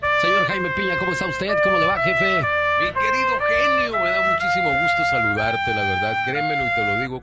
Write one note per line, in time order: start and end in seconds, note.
0.02 0.49 D5
0.49 1.46 C5
1.48 1.96 D5
1.96 2.42 E5
2.42 2.91 D5
2.95 3.39 C5
3.39 3.88 D5
3.92 4.39 E5
4.39 5.36 F5
5.36 6.34 G5
6.34 7.07 F5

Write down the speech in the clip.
Señor Jaime Piña, ¿cómo está usted? ¿Cómo le va, jefe? Mi querido genio, me da muchísimo gusto saludarte, la verdad, créemelo y te lo digo